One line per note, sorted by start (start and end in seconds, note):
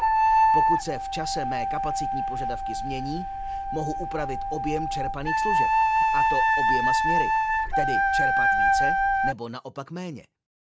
0.00 0.78 A5
0.78 5.24 G5
5.24 7.67 A5
7.71 9.32 G5